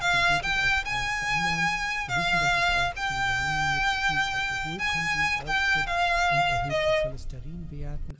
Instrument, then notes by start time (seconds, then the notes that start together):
violin
0.00 F5
0.42 G5
0.84 G#5
2.08 F5
2.96 G5
4.78 G#5
5.46 G5
5.86 F5
6.69 D#5